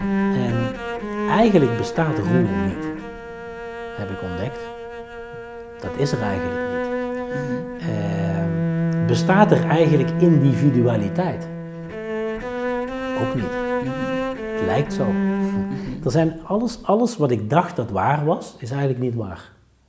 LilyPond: \new Staff \with { instrumentName = "cello" } { \time 4/4 \tempo 4 = 121 g4 c'8 ais8 gis4 ais4 | dis8 f8 g8 dis8 ais2~ | ais2.~ ais8. b16~ | b2.~ b8. e16~ |
e1~ | e1 | a4 b4 c'4 b4 | c'4 a4 g2 | }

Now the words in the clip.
En eigenlijk bestaat roel niet, heb ik ontdekt. Dat is er eigenlijk niet. Mm bestaat er eigenlijk individualiteit? Ook niet. Mhm. Het lijkt zo. Mhm. Er zijn alles, alles wat ik dacht dat waar was, is eigenlijk niet waar.